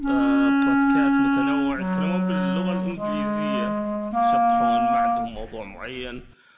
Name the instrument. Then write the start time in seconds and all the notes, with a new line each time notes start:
clarinet
0.00 C#4
1.76 F#3
2.96 G#3
4.12 A#3